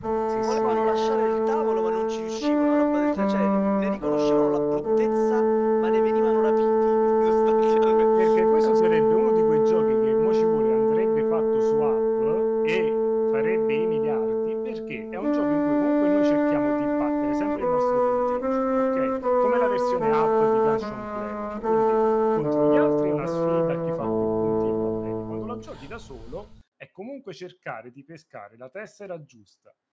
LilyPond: \new Staff \with { instrumentName = "bassoon" } { \time 4/4 \tempo 4 = 75 a2. d'4 | g4 d4 a2~ | a1~ | a1~ |
a2. d'4~ | d'2 b4 c'4 | b4 a4 gis4 a4 | d4 e4 a,2 | }